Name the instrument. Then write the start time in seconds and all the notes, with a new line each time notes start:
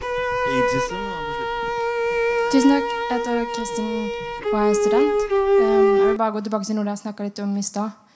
violin
0.01 B4
0.88 A#4
4.43 G#4
5.29 G4